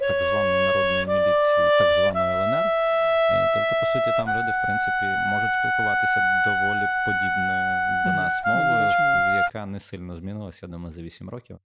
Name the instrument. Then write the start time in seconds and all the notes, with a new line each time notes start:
clarinet
0.00 C#5
1.07 D5
2.13 E5
4.24 F#5
8.43 F5